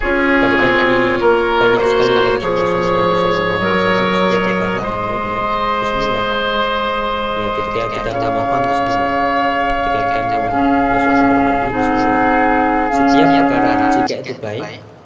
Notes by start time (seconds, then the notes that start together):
0.00 C#4 F4 G#4 C#5
0.59 C4
1.20 A#3 A#4
1.78 F#4 C5
2.41 F3 G#4 C#5
3.58 F#3 A#4 D#5
4.80 G#3 G#4 C5
8.10 C#3 C#5 F5
10.50 C#4 G#4
11.70 C4 D#4 F#5
12.89 C#4 F5
13.51 D#4 F#5